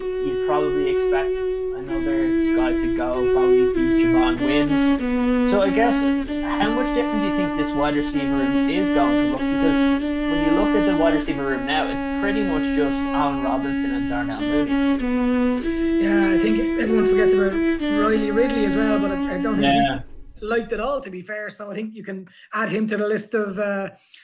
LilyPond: \new Staff \with { instrumentName = "viola" } { \time 4/4 \tempo 4 = 96 fis'2. e'4~ | e'4 fis'4 e'4 d'8 cis'8 | b4 cis'4 d'2~ | d'4 cis'4 d'4 cis'4 |
d'2 cis'2~ | cis'2. d'8 cis'8 | b4 e'2 fis'4 | e'8 d'8 cis'2. | }